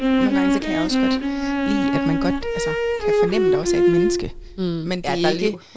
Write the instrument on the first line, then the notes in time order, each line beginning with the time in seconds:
viola
0.00 C4
0.29 C#4
0.62 D#4
0.89 C4
1.21 C#4
2.41 A#4
2.99 G#4
3.31 F#4
3.64 F4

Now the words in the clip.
nogle gange så kan jeg også godt lide, at man godt altså, kan fornemme det også af et menneske. mm. Men det, Ja, ja, der er er ikke,